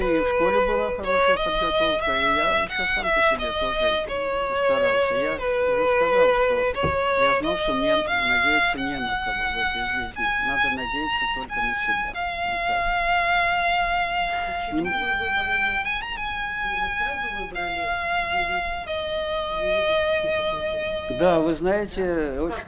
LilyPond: \new Staff \with { instrumentName = "violin" } { \time 4/4 \tempo 4 = 89 b'4. cis''8 dis''4 e''4 | fis''8 e''8 dis''4 cis''2 | b'2 cis''4 dis''4 | f''4 fis''2 gis''4 |
ais''4 gis''4 f''2~ | f''2 g''4. gis''16 ais''16 | gis''2 f''2 | dis''1 | }